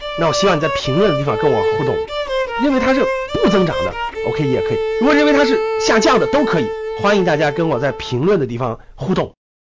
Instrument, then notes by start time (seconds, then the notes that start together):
violin
0.00 D5
0.61 C#5
0.83 D5
1.25 A4
2.08 D5
2.27 C5
2.47 A#4
2.68 C5
3.28 D5
3.70 C5
3.91 A#4
4.14 A4